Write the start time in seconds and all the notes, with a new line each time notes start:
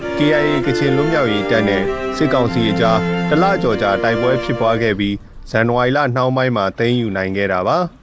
0.00 C#4 F4 A#4 D5
0.33 C4 E5
0.61 D4 A4 F5
0.94 A3
1.24 A#3 D4 G4
1.54 G3
1.85 C4 E5
2.16 C3
2.46 F3 A4 F5
3.68 A#3 F4 D5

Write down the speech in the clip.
KIA ကချင်လွတ်မြောက်ရေးတပ်နဲ့ စစ်ကောင်စီအကြားတလကြော်ကြာတိုက်ပွဲဖြစ်ပွားခဲ့ပြီးဇန်နဝါရီလနှောင်းပိုင်းမှာသိမ်းယူနိုင်ခဲ့တာပါ